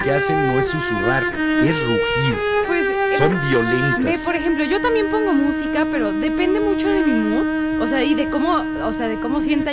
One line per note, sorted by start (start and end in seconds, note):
0.00 0.66 G4
0.66 1.33 F4
1.35 1.66 D#4
1.66 2.32 A#4
2.32 2.64 G#4
2.64 3.31 G4
3.33 3.99 F4
4.01 9.66 D#4